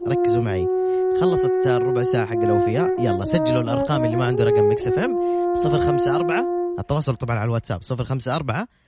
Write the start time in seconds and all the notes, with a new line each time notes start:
0.00 F4
0.45 F#4
2.28 F4
2.73 F#4
2.96 F4
3.21 D#4
3.64 C#4
3.90 D#4
4.11 F4
4.24 F#4
4.33 G#4
4.80 F#4
5.01 F4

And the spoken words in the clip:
ركزوا معي. خلصت الربع ساعة حق الأوفياء. يلا سجلوا الأرقام اللي ما عنده رقم Mix FM. 054 التواصل طبعا على الواتساب. 054